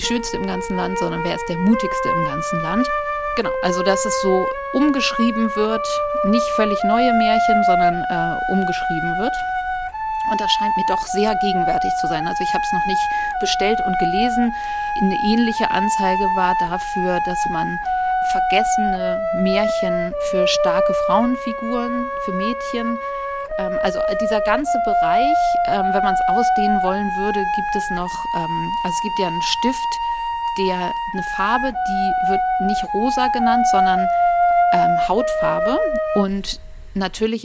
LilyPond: \new Staff \with { instrumentName = "flute" } { \time 4/4 \tempo 4 = 53 ais'4. c''8 d''4 c''4 | cis''4 d''4 f''4 fis''4~ | fis''8. a''4 fis''4 gis''4 fis''16~ | fis''8. gis''4 a''4 gis''4 fis''16~ |
fis''8. e''4 d''4 cis''4~ cis''16~ | cis''8. dis''4 f''4 fis''4 gis''16~ | gis''8. ais''2~ ais''8. gis''8 | fis''4 gis''8 fis''8 f''4 dis''4 | }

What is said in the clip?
Schönste im ganzen Land, sondern wer ist der Mutigste im ganzen Land. Genau, also dass es so umgeschrieben wird, nicht völlig neue Märchen, sondern äh, umgeschrieben wird. Und das scheint mir doch sehr gegenwärtig zu sein. Also ich habe es noch nicht bestellt und gelesen. Eine ähnliche Anzeige war dafür, dass man vergessene Märchen für starke Frauenfiguren, für Mädchen, also dieser ganze Bereich, ähm, wenn man es ausdehnen wollen würde, gibt es noch, ähm, also es gibt ja einen Stift, der eine Farbe, die wird nicht rosa genannt, sondern ähm, Hautfarbe. Und natürlich